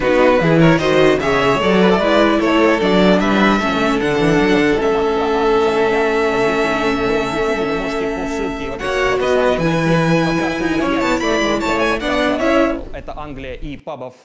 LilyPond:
<<
  \new Staff \with { instrumentName = "violin" } { \time 4/4 \tempo 4 = 150 b'4. cis''8 dis''4 e''4 | d''2 cis''4 d''4 | e''2 fis''2 | e''1~ |
e''1~ | e''2 fis''4 dis''4 | gis''2.~ gis''8 a''8 | b''4 a''8 gis''8 fis''4 e''4 | }
  \new Staff \with { instrumentName = "violin" } { \time 4/4 fis'4 gis'8 ais'8 c''4 cis''4~ | cis''8 b'16 a'16 b'4 a'2 | b'4 a'2.~ | a'1~ |
a'1~ | a'2 cis''4 b'4~ | b'2. cis''4 | d''4 cis''4 d''4 cis''4 | }
  \new Staff \with { instrumentName = "viola" } { \time 4/4 dis'4 e'4 fis'4 gis'4 | a'4 e'2 d'4~ | d'4 cis'4 d'2 | cis'1~ |
cis'1~ | cis'2 fis'2 | e'1~ | e'2 d'4 e'4 | }
  \new Staff \with { instrumentName = "cello" } { \time 4/4 b4 e4 dis4 cis4 | fis4 gis4 a4 fis4 | g4 a4 d8 e8 fis8 d8 | a1~ |
a1~ | a2 ais4 b4 | e2 e'8 dis'8 cis'8 b8 | a8 gis8 a4 b4 cis'4 | }
>>